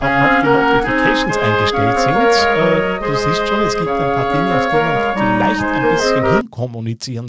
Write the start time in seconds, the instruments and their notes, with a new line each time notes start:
0.00 clarinet C#4, bassoon C#4, oboe G#4, flute F5
0.21 bassoon C4
0.43 bassoon A#3, oboe A#4, flute F#5
0.82 bassoon C4, clarinet D#4, oboe G#4
0.89 flute G#5
1.28 bassoon G#3, clarinet G#4, oboe C5
1.72 bassoon C#4, oboe C#5, flute F5
1.95 bassoon C4
2.13 bassoon A#3, clarinet A#4
2.36 bassoon G#3
2.55 bassoon F#3, flute D#5
3.00 bassoon G#3, clarinet G#4, oboe C5
3.83 bassoon C#3, oboe C#5, flute F5
4.29 bassoon C#4
4.48 bassoon C4
4.72 bassoon A#3, clarinet A#4
4.92 bassoon G#3
5.14 bassoon G3, clarinet D#4, flute A#5
5.56 bassoon G#3, oboe C5, flute G#5
5.81 bassoon A#3
5.97 bassoon C4, clarinet G#4, flute D#5
6.21 clarinet G4, oboe A#4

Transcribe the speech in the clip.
auch noch die Notifications eingestellt sind. Äh, du siehst schon, es gibt ein paar Dinge, auf die man vielleicht ein bisschen hinkommunizieren